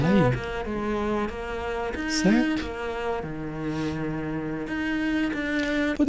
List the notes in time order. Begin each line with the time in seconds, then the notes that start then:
0.00 B3
0.34 A#3
0.65 G#3
1.29 A#3
1.94 D#4
2.60 A#3
3.23 D#3
4.67 D#4
5.33 D4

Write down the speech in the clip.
aí. Certo? Por